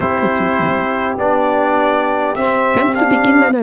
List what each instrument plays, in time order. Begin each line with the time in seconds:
0.00 tuba C4, trombone E4, horn G4, trumpet C5
1.17 tuba B3, trombone D4, trumpet D5
2.35 tuba C4, trombone C4, trumpet E5
2.94 trombone D4, trumpet F5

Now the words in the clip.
Abkürzung zeigen. Ganz zu Beginn meiner